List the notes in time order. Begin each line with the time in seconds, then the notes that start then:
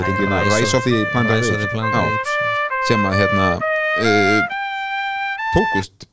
0.02 C5
0.90 D5
1.81 C5
2.24 D5
2.70 C5
3.11 D5
3.59 D#5
4.03 F5
4.49 G5
5.38 A5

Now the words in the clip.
verið hérna, Rise of the Planet Apes. Sem að hérna uh, tókust